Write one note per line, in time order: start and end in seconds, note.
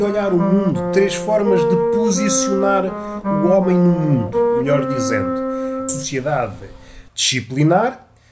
0.00 0.36 G#3
0.36 0.71 G3
0.71 1.43 F3
1.43 2.13 A#3
2.13 2.84 C4
2.84 3.20 G#3
3.23 3.58 G3
3.58 4.30 F3
4.31 4.64 A#3
4.64 6.06 C4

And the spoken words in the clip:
olhar o mundo, três formas de posicionar o homem no mundo, melhor dizendo. Sociedade disciplinar,